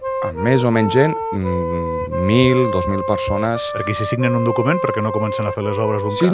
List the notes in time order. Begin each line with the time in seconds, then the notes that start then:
0.00 C5
0.32 A#4
0.69 A4
1.41 B4
2.09 C5
3.51 D5
4.18 C5
5.59 B4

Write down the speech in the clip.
amb més o menys gent, mm, 1.000, 2.000 persones... Perquè si signen un document, perquè no comencen a fer les obres d'un Sí, camp.